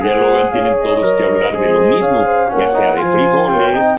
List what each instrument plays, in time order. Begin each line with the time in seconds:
0.00 tuba G#3, trombone G#4, horn C5, flute F#5
0.50 tuba C#4, horn C#5, flute F5
0.79 flute D#5
1.00 tuba F#3, trombone A#4
1.51 tuba G#3, trombone G#4, horn C5
1.99 tuba C#4, horn C#5, flute F5
2.24 horn C5
2.47 tuba A#3, trombone C#4, horn C#5, flute F#5
2.73 trombone D#4
2.96 tuba F3, trombone F4, horn C5, flute G#5
3.48 tuba A#3, horn C#5, flute G5
3.73 tuba C4, trombone D#4, horn D#5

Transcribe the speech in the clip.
dialogan tienen todos que hablar de lo mismo, ya sea de frijoles,